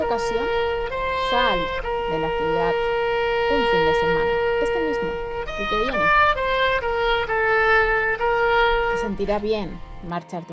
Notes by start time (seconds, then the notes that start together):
0.00 A#4
0.90 C5
1.83 A#4
5.46 D#5
5.92 D5
6.36 C5
6.81 A#4
7.27 A4
8.19 A#4